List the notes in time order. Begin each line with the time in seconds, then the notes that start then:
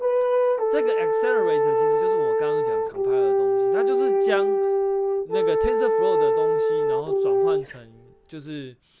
0.00 B4
0.58 A4
2.94 G4
5.29 A4
7.06 G4